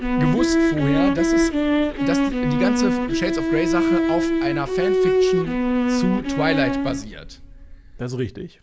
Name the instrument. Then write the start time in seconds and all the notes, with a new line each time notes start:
viola
0.00 B3
0.37 E4
0.78 C#4
1.15 E4
1.52 D4
1.97 C#4
2.31 B3
3.08 E4
4.66 F#4
5.45 B3
6.23 C#4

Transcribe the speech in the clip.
gewusst vorher, dass es, dass die, die ganze Shades of Grey Sache auf einer Fanfiction zu Twilight basiert. Das ist richtig.